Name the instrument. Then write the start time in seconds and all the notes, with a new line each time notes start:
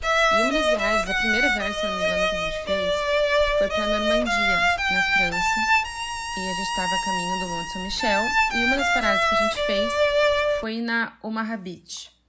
violin
0.02 E5
0.50 D#5
0.78 E5
1.06 F#5
1.59 D#5
2.66 D5
3.70 D#5
4.26 F5
4.77 G5
5.31 A5
5.84 A#5
7.99 A5
8.50 G5
8.78 F5
9.00 E5
9.56 D5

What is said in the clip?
E uma das viagens, a primeira viagem, se eu não me engano, que a gente fez, foi para Normandia, na França, e a gente estava a caminho do Monte São Michel, e uma das paradas que a gente fez foi na Omaha Beach,